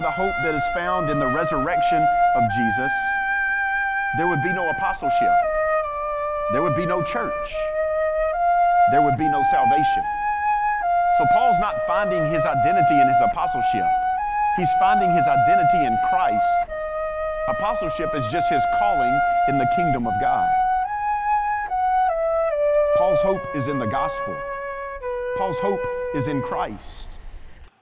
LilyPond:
\new Staff \with { instrumentName = "flute" } { \time 4/4 \tempo 4 = 72 f''4 dis''4 f''4 g''4~ | g''2 f''8 dis''8 d''4~ | d''4 dis''4 f''4 g''4 | gis''4 f''4 dis''4 f''4 |
fis''4 gis''8 fis''8 f''4 fis''8 f''8 | dis''2 f''2 | fis''4 gis''4 fis''8 e''8 d''4 | cis''2 b'2 | }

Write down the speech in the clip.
the hope that is found in the resurrection of Jesus, there would be no apostleship. There would be no church. There would be no salvation. So Paul's not finding his identity in his apostleship. He's finding his identity in Christ. Apostleship is just his calling in the kingdom of God. Paul's hope is in the gospel. Paul's hope is in Christ